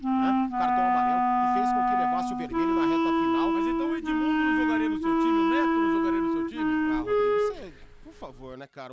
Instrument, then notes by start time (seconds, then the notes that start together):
clarinet
0.00 C4
0.49 B3
2.50 E4
4.02 D#4
5.00 E4
6.53 D#4
7.03 G#4